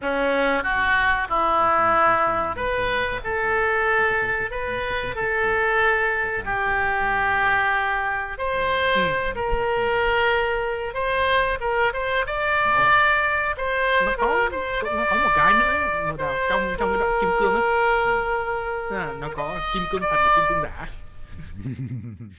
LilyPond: \new Staff \with { instrumentName = "oboe" } { \time 4/4 \tempo 4 = 93 cis'4 fis'4 e'2 | b'4 a'2 b'4 | a'2 g'2~ | g'4 c''4. ais'4.~ |
ais'4 c''4 ais'8 c''8 d''4~ | d''4 c''4 ais'8 c''8 d''4~ | d''4 c''4 ais'2~ | ais'2 dis''4 d''4 | }